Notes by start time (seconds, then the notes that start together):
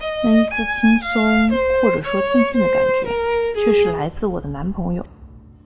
0.00 D#5
0.50 G#5
1.01 F5
1.49 C5
2.03 C#5
2.53 C5
3.04 A#4
3.54 G#4